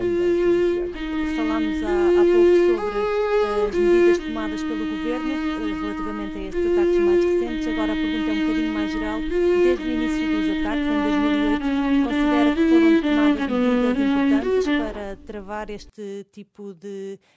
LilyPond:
\new Staff \with { instrumentName = "viola" } { \time 4/4 \tempo 4 = 129 f'2 dis'2 | f'2 gis'2 | f'4 dis'2.~ | dis'2 f'2 |
dis'1 | f'4 dis'2 d'4~ | d'4 cis'4 d'4 e'4 | d'8. cis'16 b4 cis'4 fis'8 d'8 | }